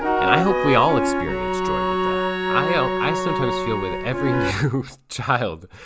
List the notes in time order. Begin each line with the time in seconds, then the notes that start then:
0.00 D#4 F#4 A#4 F#5
0.23 C#4
0.43 B3 D#5 G#5
0.84 C#4 F4 C#5
1.24 F#3 F#4 A#5
4.10 C#4 F4 G#5
4.31 B4